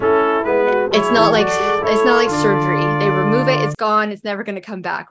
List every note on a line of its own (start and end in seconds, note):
0.00 0.44 A3
0.00 0.43 C#4
0.00 0.67 E4
0.00 0.44 A4
0.44 0.90 G#3
0.44 0.91 B3
0.44 0.89 B4
0.67 0.90 F#4
0.90 1.12 F#3
0.90 1.32 E4
0.90 1.36 G#4
0.90 1.37 C#5
1.15 1.36 E3
1.32 1.58 F#3
1.32 1.78 F#4
1.32 3.74 A4
1.38 1.84 D5
1.58 1.80 G#3
1.81 2.28 A3
1.81 2.24 E4
1.81 2.29 C#5
2.24 3.75 D3
2.24 3.72 F4
2.31 3.75 D5